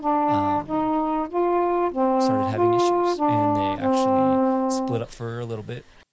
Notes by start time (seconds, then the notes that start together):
0.00 D4
0.65 D#4
1.28 F4
1.91 C4
2.53 F4
3.15 D4
3.77 C4